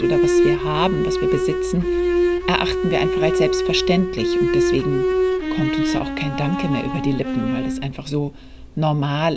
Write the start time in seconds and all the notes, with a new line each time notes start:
0.00 F4
0.57 F#4
1.82 F4
2.40 F#4
4.18 F4
4.79 F#4
5.41 D#4
6.01 C#4
7.22 C4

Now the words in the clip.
oder was wir haben, was wir besitzen, erachten wir einfach als selbstverständlich und deswegen kommt uns da auch kein Danke mehr über die Lippen, weil das einfach so normal